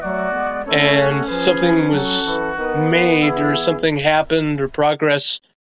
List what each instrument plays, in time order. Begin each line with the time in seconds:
0.00 bassoon F#3, clarinet A3, oboe F#4, flute D5
0.31 bassoon G#3, clarinet B3
0.64 bassoon A3, clarinet C#4, oboe E4, flute C#5
0.99 oboe F#4
1.26 bassoon F3, oboe G#4, flute B4
1.90 bassoon F#3, oboe F#4, flute A4
2.24 bassoon E3
2.56 bassoon D#3, clarinet B3, flute B4
3.20 bassoon E3, oboe E4, flute G#4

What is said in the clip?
and something was made or something happened or progress